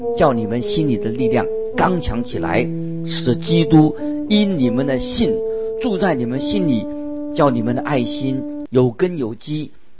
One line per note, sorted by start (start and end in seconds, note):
0.00 0.58 A#3
0.58 1.16 G#3
1.17 1.73 A3
1.73 2.31 B3
2.33 3.45 E3
3.45 3.98 A3
3.98 4.27 D4
4.30 4.59 C#4
4.60 5.18 B3
5.18 6.34 A3
6.35 8.66 D4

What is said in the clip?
叫你们心里的力量刚强起来，使基督因你们的信住在你们心里，叫你们的爱心有根有基，